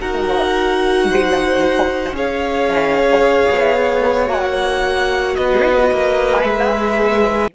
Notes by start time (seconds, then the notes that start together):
0.00 D#4 F#4 A#4 F#5
1.10 C5
2.11 C#4 G#4 C#5 F5
3.50 B3
4.26 A#3 F#4 F#5
5.35 B3 B4 D#5
5.91 A#3
6.43 G#3 G#4 E5